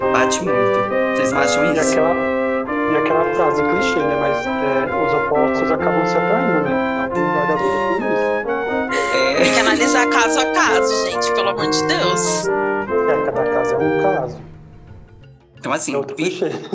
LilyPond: <<
  \new Staff \with { instrumentName = "trumpet" } { \time 4/4 \tempo 4 = 135 c''4 d''4 dis''4 f''4 | e''2 d''4 c''4 | f''4 g''2 f''4 | e''4 f''2 g''4 |
a''4 ais''4 gis''4 fis''4 | f''4 dis''4 f''4 g''4 | f''8 dis''8 d''4 c''2 | ais'4 c''4 d''4 g''4 | }
  \new Staff \with { instrumentName = "horn" } { \time 4/4 g'4 b'4 c''4 d''4 | c''2 ais'4 a'4~ | a'4 d''4 c''4 ais'4 | c''1~ |
c''4 cis''4 c''4 ais'4 | gis'8 ais'8 c''4 ais'2 | c''4 ais'2 a'4 | g'4 f'8 dis'8 d'4 g'4 | }
  \new Staff \with { instrumentName = "trombone" } { \time 4/4 dis'4 g'2 gis'4 | g'2 f'2~ | f'2 e'4 f'4 | g'4 a'2 e'4 |
f'2 dis'4 cis'8 dis'8 | f'4 gis'4 f'4 dis'4 | c'4 f'4 fis'4 f'8 dis'8 | d'4 c'4 ais2 | }
  \new Staff \with { instrumentName = "tuba" } { \time 4/4 c'4 g4 c'4 b4 | c'2 d'8 dis'8 f'4 | d'8 c'8 ais4 c'4 cis'4 | c'4 f2 c'4 |
f4 g4 gis4 ais8 c'8 | cis'4 c'4 d'4 dis'4 | a4 ais4 dis4 f4 | g4 a4 ais4 dis4 | }
>>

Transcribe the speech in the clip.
Bate muito. Vocês não acham E isso? aquela, e aquela frase clichê, né? Mas é, os opostos acabam se atraindo, né? Em algum lugar da vida tem isso. É, Tem que analisar caso a caso, gente, pelo amor de Deus. É, cada caso é um caso. Então, assim, É vi,